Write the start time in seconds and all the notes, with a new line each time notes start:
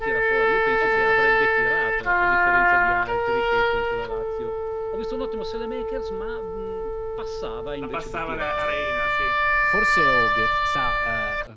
0.00 A4
2.03 F4
3.07 A#4
4.07 A4
8.39 D5